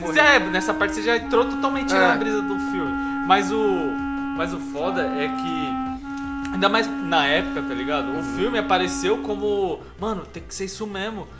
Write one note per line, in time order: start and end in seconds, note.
0.00 1.19 D#4
1.19 4.79 C#4
4.79 5.99 C4
5.99 9.59 C#4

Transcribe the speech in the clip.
morrer. é, nessa parte você já entrou totalmente É. na brisa do filme. Mas o, mas o foda é que, ainda mais na época, tá ligado? Uhum. O filme apareceu como, mano, tem que ser isso mesmo.